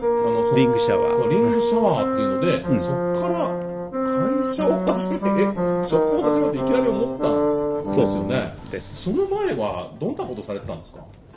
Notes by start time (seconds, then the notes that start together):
0.00 A#3
1.94 C4
2.62 F3
3.90 C4
4.57 F#3
5.20 G3
5.55 F3
5.89 D#3
6.19 D3
6.54 C3
7.17 D3
7.83 G2